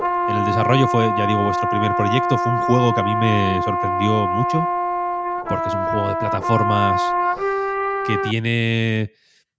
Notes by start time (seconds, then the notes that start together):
0.00 F4
5.45 E4
6.41 F4
7.37 G4